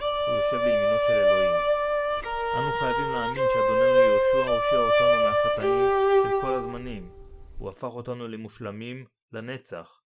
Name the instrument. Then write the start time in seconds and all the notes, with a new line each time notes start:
violin
0.00 D5
2.24 A#4
3.36 C5
4.46 D5
5.61 G4